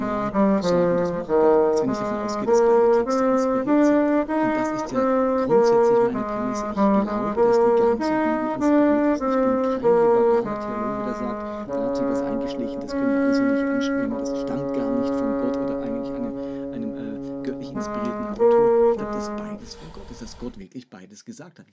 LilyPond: \new Staff \with { instrumentName = "bassoon" } { \time 4/4 \tempo 4 = 98 gis8 g8 f4 dis4 gis4 | ais4 c'4 d'4 dis'4 | c'4 ais4 gis4 g8 gis8 | ais4 dis'4 d'4 c'4 |
ais4 gis2 cis4~ | cis4 cis'2 cis4~ | cis1~ | cis4 gis4 ais4 gis4 | }